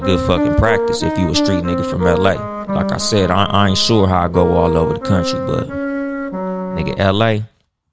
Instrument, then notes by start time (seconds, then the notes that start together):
bassoon
0.00 C4
0.34 D4
0.64 A#3
1.00 D#4
1.32 D4
1.63 C4
1.98 A#3
2.32 G#3
2.66 G3
2.97 G#3
4.32 A#3
5.00 C4
5.67 C#4
6.31 F#3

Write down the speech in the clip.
good fucking practice if you a street nigga from LA. Like I said, I, I ain't sure how I go all over the country, but nigga, LA,